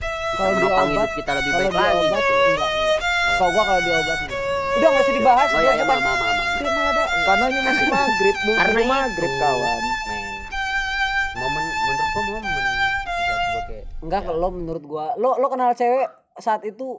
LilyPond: \new Staff \with { instrumentName = "violin" } { \time 4/4 \tempo 4 = 140 e''2. fis''4 | dis''4 cis''4 dis''4 f''4 | fis''2 cis''2~ | cis''8 e''4 f''2 e''8~ |
e''8 f''4 g''4 a''4 g''8~ | g''8 a''2.~ a''8~ | a''8 g''2 a''4.~ | a''4 g''4. f''4. | }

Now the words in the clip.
bisa Kalau menopang diobat, hidup kita lebih baik lagi gitu loh Enggak, enggak. Setahu gua kalau diobat enggak. Udah enggak usah dibahas, oh gua ya ya bukan mama mama mama Dek, malah dakwah. karena ini masih maghrib belum karena maghrib itu, kawan men momen menurut gua momen di saat gua kayak Enggak kalau lo menurut gua, lo lo kenal cewek saat itu